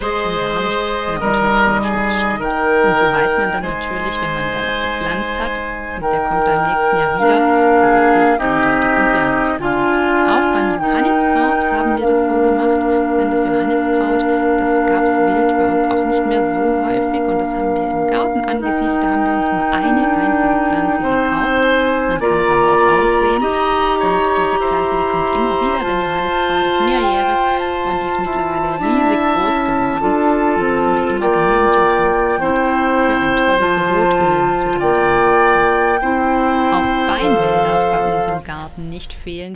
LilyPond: <<
  \new Staff \with { instrumentName = "flute" } { \time 4/4 \tempo 4 = 50 dis''2 g''4 gis''4~ | gis''4 g''4 f''4 dis''4 | gis''4 g''4 f''2~ | f''2.~ f''8 g''8~ |
g''2 gis''8 ais''4.~ | ais''4. a''4 g''8 a''4~ | a''2 g''2 | a''4 g''2 f''4 | }
  \new Staff \with { instrumentName = "oboe" } { \time 4/4 c''4 ais'8 gis'8 ais'4 c''4~ | c''4 ais'4. gis'8 g'4 | f'4 ais'2.~ | ais'1~ |
ais'4. c''4 d''4 dis''8 | cis''8 c''2.~ c''8 | e''4 a'4 d''4 c''4~ | c''4 d''4 c''2 | }
  \new Staff \with { instrumentName = "clarinet" } { \time 4/4 gis'4 dis'2.~ | dis'2 d'4 dis'4 | f'4 dis'4 d'2~ | d'2.~ d'8 dis'8~ |
dis'2~ dis'8 f'4 g'8~ | g'4. f'2~ f'8 | e'4 f'2 e'4 | f'2 e'4 a'4 | }
  \new Staff \with { instrumentName = "bassoon" } { \time 4/4 gis4 g4 dis4 gis4~ | gis4 dis4 ais4 c'4 | d'4 dis'4 ais2~ | ais2.~ ais8 dis'8~ |
dis'8 d'4 c'4 ais4 dis'8~ | dis'8 e'4 f'2 e'8 | d'8 cis'8 d'8 c'8 ais4 c'4 | f4 ais4 c'4 f4 | }
>>